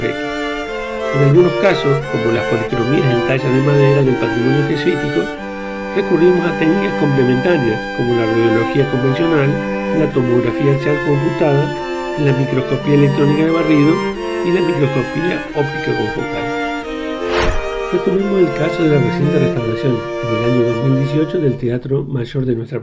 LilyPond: <<
  \new Staff \with { instrumentName = "violin" } { \time 4/4 \tempo 4 = 89 f''4. e''8 d''8 e''8 fis''4 | g''4 a''4 g''4 fis''4 | g''1~ | g''1 |
a''2. ais''4 | c'''4 ais''4 gis''4 g''4 | f''4 dis''2 f''4~ | f''8 dis''8 d''2. | }
  \new Staff \with { instrumentName = "violin" } { \time 4/4 d''4 c''4 ais'4 c''4 | d''4 c''4 ais'8 a'4. | b'1 | c''4 d''4 b'4 c''4~ |
c''4 d''2. | c''8 ais'8 c''2 ais'4~ | ais'4. a'8 ais'4 c''4 | ais'8 a'8 ais'2. | }
  \new Staff \with { instrumentName = "viola" } { \time 4/4 a'4. g'8 f'8 g'8 a'4 | g'8 f'8 dis'4 e'4 d'4~ | d'1 | e'4 d'2 e'4 |
f'2. ais4 | g'4 f'4 dis'2 | d'4 dis'8 f'8 g'4 f'4~ | f'1 | }
  \new Staff \with { instrumentName = "cello" } { \time 4/4 d'4 a4 ais4 a4 | b4 c'4 cis'4 d'4 | g1 | c'4 b4 g4 c'4 |
f'8 e'8 d'8 c'8 ais8 a8 g4 | a8 g8 a8 ais8 c'8 d'8 dis'4 | ais4 c'4 ais4 a4 | f4 ais2. | }
>>